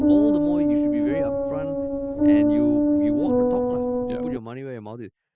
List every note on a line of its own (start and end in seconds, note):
0.00 1.08 D4
1.08 2.17 C#4
2.18 3.26 D4
3.26 4.35 B3